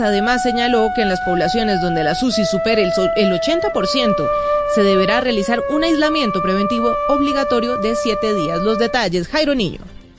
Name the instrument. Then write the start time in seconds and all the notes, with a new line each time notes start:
flute
0.00 F#5
2.28 E5
3.74 D5
5.26 C#5
6.01 D5